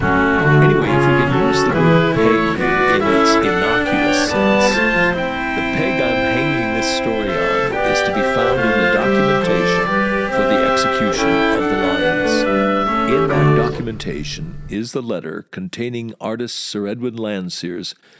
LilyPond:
<<
  \new Staff \with { instrumentName = "oboe" } { \time 4/4 \tempo 4 = 140 fis'2 gis'4 a'4 | b'4 cis''4 d''4 e''4 | fis''4 g''4 a''2 | g''1~ |
g''4 e''4 g''4 e''4 | f''4 e''4 d''2 | e''2 g''4 fis''4~ | fis''4 e''2 d''4 | }
  \new Staff \with { instrumentName = "clarinet" } { \time 4/4 cis'4 fis'4 f'4 fis'4 | gis'4 a'4 b'4 a'4~ | a'4 b'8 cis''8 d''4 c''4~ | c''1~ |
c''2 d''4 c''4~ | c''2. b'4 | c''2 a'2 | b'2 a'8 g'8 fis'4 | }
  \new Staff \with { instrumentName = "cello" } { \time 4/4 a2 cis'2 | e'2 fis'4 e'4 | d'2 b4 f'4 | e'1~ |
e'4 a'4 g'2 | f'4 g'4 a'4 g'4~ | g'2 e'4 d'4~ | d'2 cis'4 a4 | }
  \new Staff \with { instrumentName = "double bass" } { \time 4/4 fis4 d4 cis4 fis4 | e4 a4 b4 cis'4 | d'4 b4 g4 a8 f8 | c'1~ |
c'2 b4 c'8 b8 | a4 g4 f4 g4 | c'2 cis'4 d'8 cis'8 | b8 a8 g4 a4 d4 | }
>>